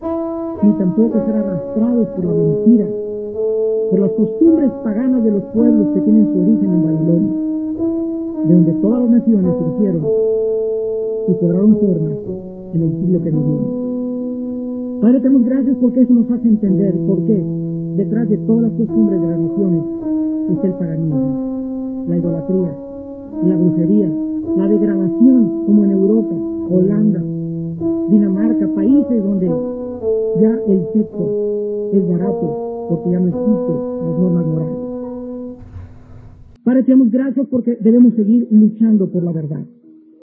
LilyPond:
\new Staff \with { instrumentName = "tuba" } { \time 4/4 \tempo 4 = 54 e'8 dis'8 cis'4 gis4 a4 | cis'4 d'4 dis'4 e'8 dis'8 | cis'8 b8 a4. gis8 fis8 e8 | b2. e4~ |
e4 e'4 dis'8 cis'8 c'4 | cis'4 dis'4 e'2 | e4 e'8 dis'8 cis'8 b8 a4 | gis4 ais4 b2 | }